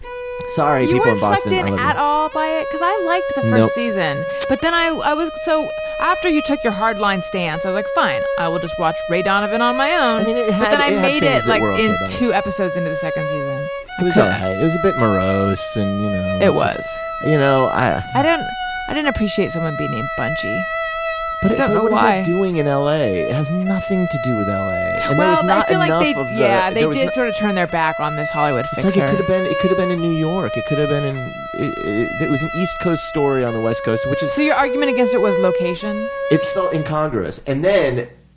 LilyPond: \new Staff \with { instrumentName = "violin" } { \time 4/4 \tempo 4 = 52 b'2 cis''2 | dis''2~ dis''8 cis''4 dis''8~ | dis''4. e''4 cis''4. | fis''8 e''4 dis''4 e''4 fis''8~ |
fis''8 e''2. dis''8~ | dis''8 e''2~ e''8 dis''4 | e''4 cis''4 dis''4 e''4~ | e''4 cis''4 b'4 cis''4 | }